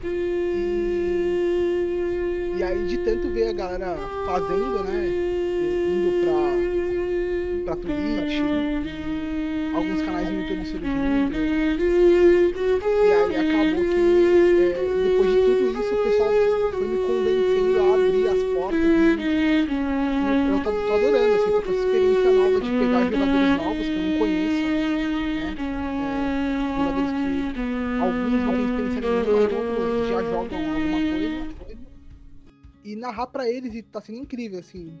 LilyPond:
\new Staff \with { instrumentName = "viola" } { \time 4/4 \tempo 4 = 61 f'1 | g'4 f'2. | d'4 dis'2 cis'8 dis'8 | f'8. fis'16 gis'8 dis'8 f'4 fis'4 |
gis'4 fis'2 e'8 dis'8 | cis'4 gis'4 fis'4 b8 cis'8 | dis'2 cis'2 | b4. ais16 gis16 ais4 dis'4 | }